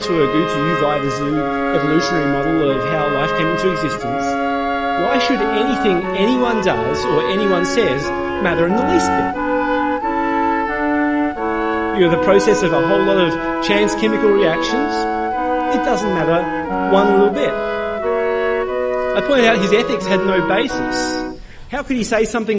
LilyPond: <<
  \new Staff \with { instrumentName = "flute" } { \time 4/4 \tempo 4 = 90 dis''2 f''2 | dis''2 f''2 | fis''4 a''2 gis''4~ | gis''4 fis''4 gis''4 a''4 |
fis''2. gis''4~ | gis''2 fis''2 | gis''4 fis''4 e''2 | dis''4 cis''2 b'4 | }
  \new Staff \with { instrumentName = "oboe" } { \time 4/4 c''2 cis''2 | c''2 cis''2~ | cis''4. b'8 cis''2~ | cis''8 b'8 a'4 b'4 a'4~ |
a'4 cis''4 b'2~ | b'4 cis''2 b'4~ | b'4 ais'4 b'4 cis''4 | b'2 ais'4 fis'4 | }
  \new Staff \with { instrumentName = "clarinet" } { \time 4/4 gis'1~ | gis'1 | cis'4 fis'2. | f'4 cis'4 d'4 e'4 |
d'4 e'4 dis'4 e'4~ | e'2. dis'4 | e'8 dis'8 cis'4 gis'4 fis'4~ | fis'4 gis'4 fis'8 e'8 dis'4 | }
  \new Staff \with { instrumentName = "bassoon" } { \time 4/4 gis2 cis'4 cis4 | gis2 cis'4. b8 | a8 gis8 fis8 gis8 a8 b8 cis'4 | cis4 fis4 b4 cis'4 |
d'4 a4 b4 e4 | e'8 dis'8 cis'8 b8 a4 b4 | e4 fis4 gis4 ais4 | b4 e4 fis4 b,4 | }
>>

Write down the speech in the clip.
to a good to you via the zoo evolutionary model of how life came into existence, why should anything anyone does or anyone says matter in the least bit? You're the process of a whole lot of chance chemical reactions. It doesn't matter one little bit. I pointed out his ethics had no basis. How could he say something